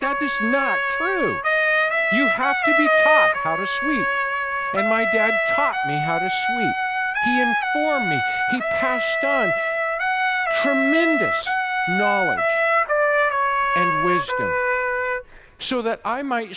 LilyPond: \new Staff \with { instrumentName = "trumpet" } { \time 4/4 \tempo 4 = 126 cis''2. dis''4 | e''4 fis''8 e''8 dis''4 cis''4~ | cis''2 e''2 | fis''2. gis''4 |
fis''2 e''2~ | e''4 fis''4 e''2 | fis''2 e''4 d''4 | cis''2 b'2 | }